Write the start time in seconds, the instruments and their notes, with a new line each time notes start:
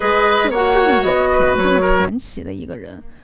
0.00 bassoon G#3, clarinet G#4, oboe B4, flute D#5
0.50 bassoon A#3, clarinet F#4, oboe C#5, flute F#5
1.03 bassoon B3, flute D#5
1.32 oboe B4
1.57 bassoon F#3, flute C#5
1.81 oboe A#4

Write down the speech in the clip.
就这么有钱、这么传奇的一个人，